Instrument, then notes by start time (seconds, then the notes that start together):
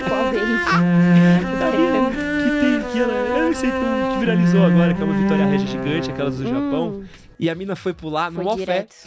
cello
0.00 C4
0.34 F4
0.70 F3
1.42 C4
2.14 D4
2.81 B3
3.53 C4
4.24 F3
4.94 G3
5.64 C3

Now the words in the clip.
Qual deles? Ah! da mina que tem, que ela, eu não sei, tem um que viralizou agora, que é uma Vitória Régia gigante, aquelas do hum. Japão. E a mina foi pular no mó fé,